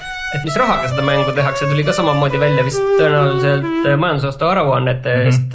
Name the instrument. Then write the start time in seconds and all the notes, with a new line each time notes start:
violin
0.00 F#5
0.46 E5
0.90 D5
1.36 C#5
1.82 D5
2.29 B4
2.71 G4
3.16 F#4
3.61 E4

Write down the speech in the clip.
et mis rahaga seda mängu tehakse, tuli ka samamoodi välja vist tõenäoliselt äh, majandusaasta aruannetest